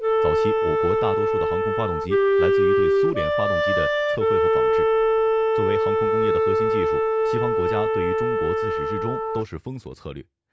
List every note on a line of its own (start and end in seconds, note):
0.00 2.09 A4
2.09 3.13 G4
3.13 4.17 D5
4.17 9.44 A4